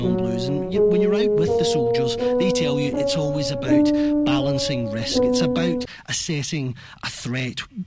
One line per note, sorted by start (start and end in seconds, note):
0.01 0.73 F#3
0.73 1.46 G#3
1.47 2.19 A#3
2.19 2.92 B3
2.92 3.66 C#4
3.67 4.37 D4
4.37 5.11 C#4
5.13 5.85 B3